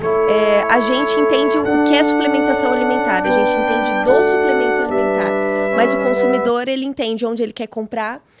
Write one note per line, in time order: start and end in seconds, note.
0.00 1.62 A3
0.00 1.66 E4
0.00 3.25 A4
0.00 1.64 C#5
1.64 2.44 D4
1.64 5.70 D4
1.64 3.24 F#5
2.44 3.25 C#4
3.24 4.07 B3
3.24 4.05 B4
3.24 4.05 G5
4.05 4.88 A3
4.05 4.86 F#4
4.05 4.87 F#5
4.88 6.49 G3
4.88 6.49 B4
4.88 6.49 E5
5.70 6.10 C#4
6.11 6.49 B3